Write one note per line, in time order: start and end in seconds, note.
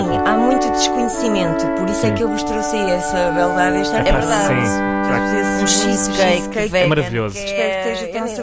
0.00 1.09 D4
0.00 1.12 F#4
0.00 4.39 A4
0.00 1.13 F#5
1.11 2.20 C#4
1.11 2.21 E4
1.11 2.22 E5
2.21 3.30 D4
2.21 6.57 D4
2.21 4.39 F#5
3.33 4.37 D3
4.37 6.55 G3
4.37 6.57 G4
4.37 6.57 B4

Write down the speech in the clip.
Sim, há muito desconhecimento, por isso é que eu vos trouxe aí essa beldade este ano. É verdade. Sim. Que- Um cheesecake vegan. É maravilhoso. que que eu- saboroso.